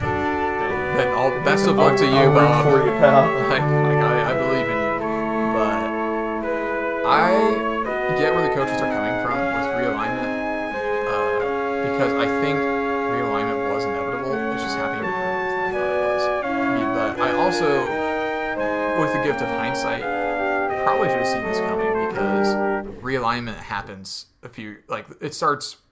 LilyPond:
<<
  \new Staff \with { instrumentName = "trumpet" } { \time 4/4 \tempo 4 = 84 d''2~ d''8 e''8 fis''4 | e''4 d''4 e''4 cis''4~ | cis''4 b'4 cis''4 dis''4 | gis''8 fis''8 f''8 fis''8 gis''2 |
f''1 | fis''4 a''4 gis''4 f''8 fis''8 | gis''4 g''4 gis''4 g''4 | f''4 dis''4. d''16 c''16 ais'4 | }
  \new Staff \with { instrumentName = "flute" } { \time 4/4 a'4 b'4. cis''8 d''4 | cis''4 a'4 b'4 a'4~ | a'4 b'4 a'8 cis''8 b'8 a'8 | gis'2. c''4 |
cis''1~ | cis''2 d''4 cis''4 | b'8 ais'4. c''4 ais'4 | gis'8 g'4. a'4 g'4 | }
  \new Staff \with { instrumentName = "horn" } { \time 4/4 fis'2 g'4 a'4~ | a'8 g'8 fis'4 e'2~ | e'2. fis'4 | dis'4 cis'4 dis'4 gis'4~ |
gis'1 | cis'4 fis'2 e'4 | f'4 dis'2 cis'4 | d'4 c'4 a4 d'4 | }
  \new Staff \with { instrumentName = "double bass" } { \time 4/4 d'4 b4 g4 d4 | a4 d4 gis4 a4~ | a4 gis4 a4 b4 | c'4 cis'4 c'4 gis4 |
cis'1 | a8 gis8 fis4 b4 cis'4 | d'4 dis'4 gis4 ais4 | b4 c'4 fis4 g4 | }
>>